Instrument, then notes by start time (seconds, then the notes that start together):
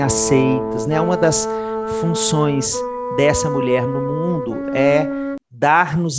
bassoon
0.01 A2
0.90 A3
2.70 B3
4.48 C#4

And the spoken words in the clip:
aceitas, né? Uma das funções dessa mulher no mundo é dar-nos